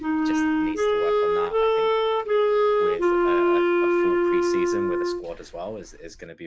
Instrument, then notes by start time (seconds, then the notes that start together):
clarinet
0.00 D#4
0.74 G#4
1.50 A4
2.25 G#4
2.98 F4